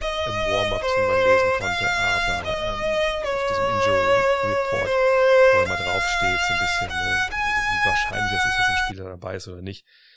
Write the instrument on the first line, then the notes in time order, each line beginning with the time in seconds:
violin
0.01 D#5
0.81 C5
1.60 F5
2.44 D#5
3.24 C#5
4.86 C5
5.65 F5
6.89 F#5
7.31 G#5
8.12 F#5